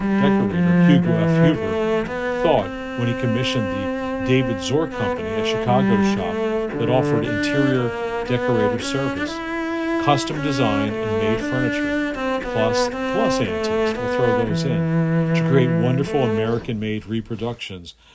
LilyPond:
\new Staff \with { instrumentName = "cello" } { \time 4/4 \tempo 4 = 116 g4 f4 e4 a4 | b4 c'2.~ | c'4. b8 a4 g4 | a4 d4 d'4 ais4 |
b4 cis'8. d'16 e'2 | cis'4 a4 d'4. c'8 | b4 c'4 a4 b4 | e2. a4 | }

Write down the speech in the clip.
decorator Hugo F. Huber thought when he commissioned the David Zork Company, a Chicago shop that offered interior decorator service, custom designed and made furniture, plus plus antiques. We'll throw those in to create wonderful American made reproductions